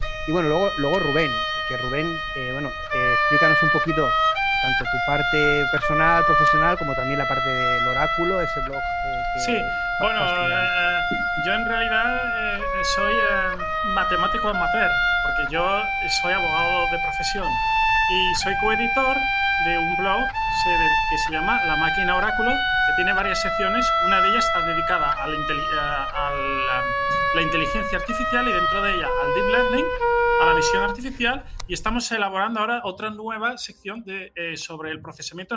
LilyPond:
\new Staff \with { instrumentName = "oboe" } { \time 4/4 \tempo 4 = 62 dis''2. d''4 | dis''8 g''8 f''4 d''4 e''4~ | e''4 f''2.~ | f''4 cis''4 dis''4 f''4 |
g''2 a''4 g''4~ | g''4 a''4 g''4 fis''4 | e''2 dis''4 cis''4~ | cis''4 dis''4 b'4 ais'4 | }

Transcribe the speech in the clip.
Y bueno, luego, luego Rubén, que Rubén, eh, bueno, explícanos un poquito tanto tu parte personal, profesional, como también la parte del oráculo, ese blog eh, que... Sí, bueno, eh, yo en realidad eh, soy matemático amateur, porque yo soy abogado de profesión y soy coeditor de un blog que se llama La Máquina Oráculo, que tiene varias secciones. Una de ellas está dedicada a la, a la, la inteligencia artificial y dentro de ella al deep learning a la visión artificial y estamos elaborando ahora otra nueva sección eh, sobre el procesamiento